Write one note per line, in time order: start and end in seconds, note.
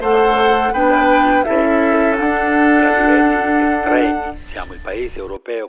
0.00 0.72 A3
0.00 0.73 A4
0.00 0.72 C5
0.00 0.73 F#5
0.72 1.44 B3
0.72 1.45 D4
0.72 1.45 B4
0.72 1.43 G5
1.43 2.20 C#4
1.43 2.17 E4
1.43 4.35 A4
1.43 2.16 E5
2.17 4.34 D4
2.17 4.36 D4
2.17 4.35 F#5